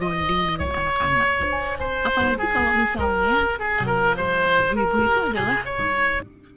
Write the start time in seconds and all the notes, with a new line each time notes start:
0.00 D#5
0.58 C#5
1.79 C5
2.37 G#4
2.99 A#4
3.59 G#4
3.86 A#4
4.17 C5
4.76 A#4
5.34 G#4
5.65 C#5